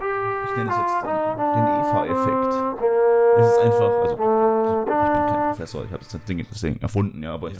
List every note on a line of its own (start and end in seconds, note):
0.00 0.68 G4
0.68 1.03 F4
1.04 1.36 D#4
1.36 2.06 D4
2.06 2.76 C4
2.79 4.17 A#3
4.17 4.86 A3
4.87 5.57 D4